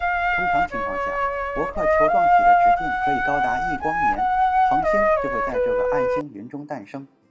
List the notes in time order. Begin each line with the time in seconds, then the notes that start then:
0.00 F5
0.70 C#5
1.74 D#5
2.08 F5
2.76 F#5
3.80 G#5
4.15 F#5
4.83 D#5
5.16 C#5
5.52 B4